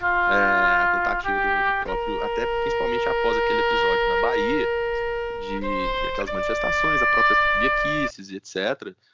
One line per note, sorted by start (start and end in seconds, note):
0.00 1.23 F4
1.23 1.86 G4
1.86 5.61 A#4
5.61 6.24 C5
6.26 8.11 D5